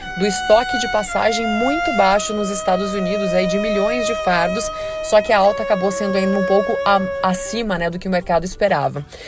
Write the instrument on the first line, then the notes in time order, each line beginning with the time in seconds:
violin
0.00 F#5
1.08 F5
2.16 D#5
5.44 C#5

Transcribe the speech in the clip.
do estoque de passagem muito baixo nos Estados Unidos, aí de milhões de fardos, só que a alta acabou sendo ainda um pouco a, acima, né, do que o mercado esperava.